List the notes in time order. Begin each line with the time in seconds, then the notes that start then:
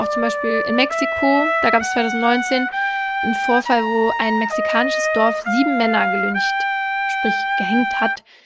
0.00 D5
0.89 E5
1.80 F#5
2.71 G5
3.64 A#5
4.50 D#5
5.45 F5
6.34 G5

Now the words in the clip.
auch zum Beispiel in Mexiko. Da gab es 2019 einen Vorfall, wo ein mexikanisches Dorf sieben Männer gelyncht, sprich gehängt hat,